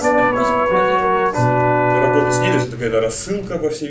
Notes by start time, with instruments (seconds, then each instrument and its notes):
0.00 tuba B3, trombone D4, horn B4, trumpet D5
0.32 trombone E4, trumpet C#5
0.69 tuba F#3, trombone F#4
1.00 horn A#4
1.33 tuba B2, trombone D4, horn F#4, trumpet B4